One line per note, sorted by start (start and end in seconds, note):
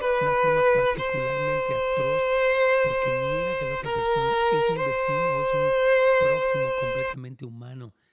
0.00 0.95 B4
0.97 3.83 C5
3.84 4.76 A#4
4.76 7.14 C5